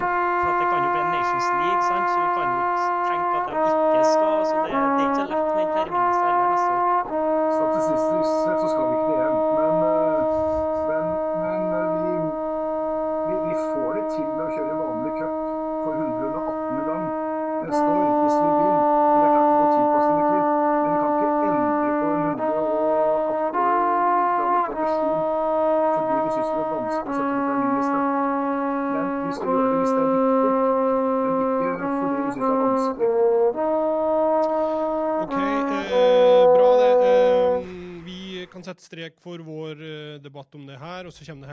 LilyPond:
\new Staff \with { instrumentName = "trombone" } { \time 4/4 \tempo 4 = 51 f'2. dis'4 | cis'8 dis'8 f'4 dis'2~ | dis'1~ | dis'2. d'4~ |
d'2. dis'4 | f'4 dis'2 cis'4~ | cis'4 c'2 cis'8 c'8 | ais8 dis'4. cis'8 b4. | }